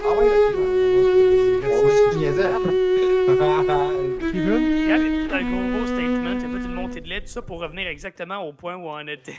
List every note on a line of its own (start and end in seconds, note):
0.00 0.53 G#4
0.53 1.61 F#4
1.62 2.15 G#4
2.15 4.17 F#4
4.20 4.33 E4
4.33 5.28 D#4
5.30 5.39 C#4
5.39 7.01 B3